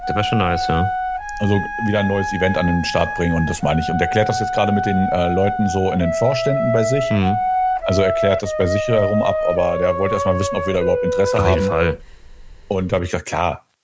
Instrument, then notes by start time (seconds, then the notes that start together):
flute
0.00 F#5
1.17 G#5
3.59 F#5
5.98 E5
7.19 F#5
7.81 E5
8.42 D#5
9.56 C#5
10.78 B4